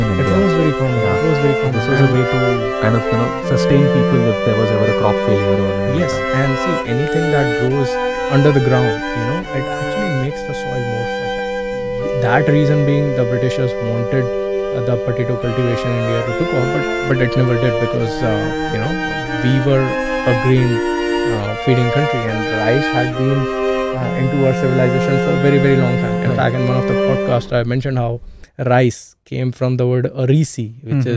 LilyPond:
<<
  \new Staff \with { instrumentName = "violin" } { \time 4/4 \tempo 4 = 70 e''4 f''4 g''8 f''8 e''4 | d''2. e''4 | fis''4 g''2 fis''4 | g''2 d''2~ |
d''2 dis''4 f''4 | d''4 g''2 gis''4 | ais''4 f''4 g''4 dis''4 | f''2. d''4 | }
  \new Staff \with { instrumentName = "violin" } { \time 4/4 c''2 d''4. c''8~ | c''4 b'2 c''8 b'8 | a'4 b'4 a'8 b'8 c''4 | b'1~ |
b'2 c''2 | ais'2. c''4 | ais'4 d''4 dis''4 c''4~ | c''1 | }
  \new Staff \with { instrumentName = "viola" } { \time 4/4 g'4 a'4 g'4. a'16 ais'16 | a'4 g'2. | d'1~ | d'2 g'2~ |
g'2. f'4~ | f'4 dis'2. | f'4 ais'2 g'4 | gis'2. g'4 | }
  \new Staff \with { instrumentName = "cello" } { \time 4/4 c'4 a4 b4 c'4 | f4 g2 c'4 | d'4 b8 c'8 d'4 d4 | g1~ |
g2 c'8 ais8 a4 | ais4 dis4 dis'8 d'8 c'4 | d'4 ais4 dis'4 c'4 | f2. g4 | }
>>